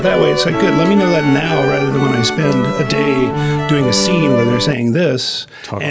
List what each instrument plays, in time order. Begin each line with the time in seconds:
0.00 double bass B3, viola F#4, saxophone B4, violin D5
0.50 double bass C#4, viola E4, saxophone A4, violin E5
0.94 viola D4, double bass D4, violin F#5
1.19 viola C#4
1.42 double bass B3, viola D4, saxophone G4, violin G5
1.91 double bass A3, saxophone F#4, violin F#5
2.38 double bass G3, saxophone B4, violin E5
2.86 double bass A3, viola C#4, saxophone A4
3.31 double bass D3, viola D4, violin F#5
3.58 violin E5
3.80 double bass G3, saxophone B4, violin D5